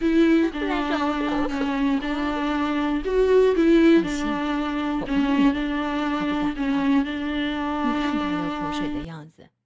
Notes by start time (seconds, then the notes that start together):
0.01 E4
0.53 D4
1.49 C#4
2.01 D4
3.04 F#4
3.55 E4
4.03 D4
5.07 C#4
5.53 D4
6.56 C#4
7.04 D4